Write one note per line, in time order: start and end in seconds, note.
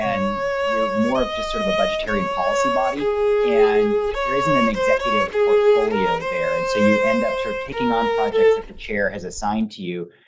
0.00 1.14 C#5
1.14 2.03 D#5
2.07 2.96 C#5
2.99 4.14 G#4
4.14 4.73 C#5
4.74 4.99 C5
4.99 5.29 C#5
5.32 5.90 G#4
5.90 6.20 A#4
6.20 7.68 C5
7.72 8.31 A#4
8.31 8.61 A4